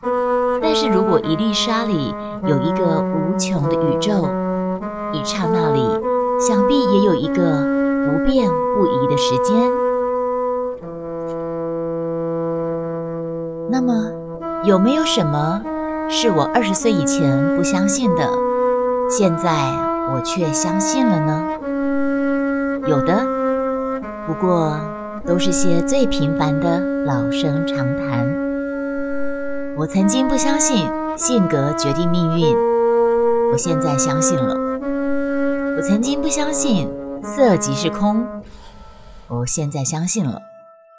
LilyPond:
\new Staff \with { instrumentName = "bassoon" } { \time 4/4 \tempo 4 = 50 b8 a8 gis4 fis4 e8 fis8 | gis8 a8 b4 cis'4 b4~ | b4 e2. | e'4 dis'4 cis'4 b4 |
e'4 dis'4 cis'4 c'4 | gis4 cis'2.~ | cis'4 dis'4 e'4 ais4 | c'4 cis'4 cis4 gis4 | }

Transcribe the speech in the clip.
但是如果一粒沙里有一个无穷的宇宙，一刹那里。想必也有一个不变不移的时间。那么，有没有什么是我二十岁以前不相信的，现在我却相信了呢？有的，不过都是些最平凡的老生常谈。我曾经不相信性格决定命运，我现在相信了。我曾经不相信色即是空，我现在相信了；